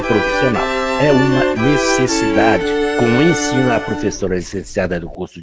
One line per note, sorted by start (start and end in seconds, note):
0.00 0.27 E4
0.00 1.03 G4
0.00 0.53 B4
0.00 0.53 G5
0.30 0.55 D4
0.53 1.06 C4
0.53 1.06 E5
0.53 1.55 A5
1.05 1.56 D4
1.05 1.56 F#4
1.05 1.30 D5
1.30 1.56 C5
1.55 2.06 E4
1.55 2.07 G4
1.55 2.08 B4
1.55 2.06 G5
2.06 2.58 C#4
2.06 2.58 E4
2.06 4.14 A4
2.06 2.32 A5
2.33 2.59 G5
2.59 4.14 D4
2.59 4.15 D4
2.59 4.13 F#5